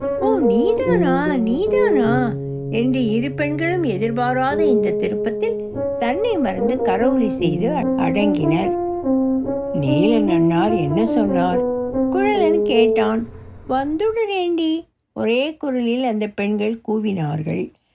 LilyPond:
\new Staff \with { instrumentName = "tuba" } { \time 4/4 \tempo 4 = 146 cis'8 c'8 ais4 f4 fis4 | gis4 cis2.~ | cis2. gis4~ | gis2 cis'2 |
ais16 c'16 ais8 c'4 f4 c'4 | d'8 e'8 f'4 c'4 cis'4 | d'4 e'4 f'8 e'8 d'8 c'8 | b4 c'4 gis4 a4 | }